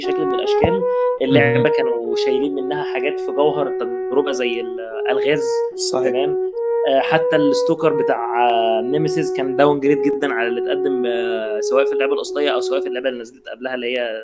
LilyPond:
\new Staff \with { instrumentName = "horn" } { \time 4/4 \tempo 4 = 147 fis'4 gis'8 ais'8 b'4 ais'4~ | ais'4 gis'4 fis'2~ | fis'1 | gis'4 ais'4 fis'2 |
ais'4 b'2 ais'4 | fis'1 | gis'4 fis'2. | gis'2 fis'2 | }